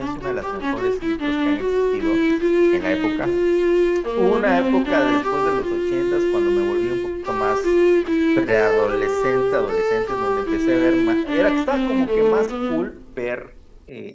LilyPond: \new Staff \with { instrumentName = "viola" } { \time 4/4 \tempo 4 = 149 d'8 fis'8 g'8 cis'8 fis'8 e'8 d'4 | fis'4 e'4 f'4 dis'4 | f'2 ais4 c'4 | d'4 g'4 f'2~ |
f'2 g'4 f'4 | e'4 a'4 g'2 | a'4 g'4 e'2 | d'4 c'4 a4 b4 | }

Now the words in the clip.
es una de las mejores intros que han existido en la época. Una época después de los ochentas cuando me volví un poquito más preadolescente, adolescente, en donde empecé a ver, era que estaba como que más cool ver eh,